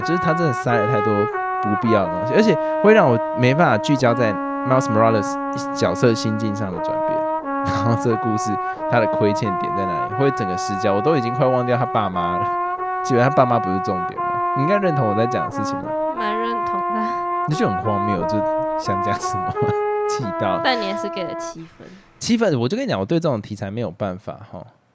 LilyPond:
\new Staff \with { instrumentName = "trombone" } { \time 4/4 \tempo 4 = 89 fis'4 gis'4 fis'8. f'16 dis'4~ | dis'2 cis'2~ | cis'2 dis'4 cis'4 | fis'4 dis'4 f'4 fis'4~ |
fis'2 f'4 fis'4~ | fis'4 f'4 fis'4 cis'8 dis'8 | f'2 fis'8 f'8 dis'4 | f'8 fis'8 gis'4 e'2 | }